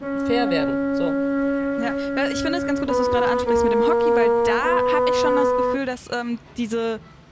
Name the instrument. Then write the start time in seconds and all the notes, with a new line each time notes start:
bassoon
0.01 C#4
2.87 B3
3.45 A#3
4.60 B3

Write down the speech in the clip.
fair werden. So. Ja, ich finde es ganz gut, dass du es gerade ansprichst mit dem Hockey, weil da habe ich schon das Gefühl, dass ähm, diese